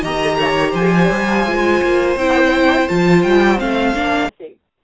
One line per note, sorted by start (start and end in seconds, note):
0.00 0.73 D#3
0.00 1.45 G4
0.00 0.36 D#5
0.00 0.75 A#5
0.39 0.71 C#5
0.71 1.09 F3
0.71 4.28 C5
0.71 2.17 G#5
1.10 1.45 G3
1.45 1.81 G#3
1.45 2.18 F4
1.82 2.16 A#3
2.16 2.87 C4
2.16 2.88 E4
2.16 2.88 G5
2.88 3.24 F3
2.88 3.57 F4
2.88 3.22 A5
3.22 3.60 G3
3.22 3.58 G5
3.57 3.95 A3
3.57 3.93 C4
3.57 4.29 F5
3.94 4.29 A#3
3.94 4.29 D4